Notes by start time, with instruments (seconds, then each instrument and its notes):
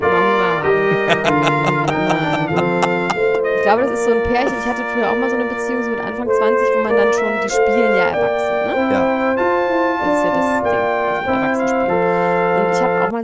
0.00 tuba A#3, trombone F4, horn A#4, trumpet D5
0.62 tuba G3, trombone G4, trumpet D#5
1.24 tuba D3, trombone F4, trumpet F5
1.87 tuba D#3, trombone D#4, trumpet G5
2.20 trombone D4
2.47 tuba F3, trombone C4, horn A4, trumpet F5
3.13 tuba A3, trombone F4, horn C5
3.43 trumpet D#5
3.76 tuba A#3, horn A#4, trumpet D5
6.24 tuba A3, horn C5, trumpet C5
6.86 tuba A#3, horn A#4, trumpet D5
7.17 trumpet E5
7.49 tuba A3, horn C5, trumpet F5
8.12 tuba A#3, horn D5, trumpet G5
8.72 tuba C4, trombone E4, horn C5
9.36 trombone F4, tuba F4, trumpet A5
9.67 tuba E4
9.99 tuba D4, horn D5
10.30 tuba C4
10.62 tuba A#3, trumpet G5
11.23 tuba C4, trombone E4, horn C5
11.58 trumpet F5
11.86 tuba F3, trombone A4